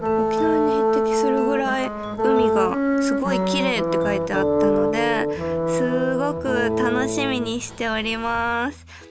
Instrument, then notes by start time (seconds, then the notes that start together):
bassoon
0.00 A3
1.65 G#3
2.16 A3
2.68 C#4
3.23 F#3
3.74 E3
4.30 D3
5.36 E3
6.42 A2